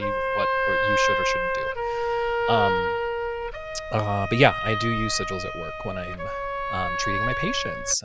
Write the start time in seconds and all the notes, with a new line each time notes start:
0.00 C5
1.75 A#4
3.53 D#5
6.18 C#5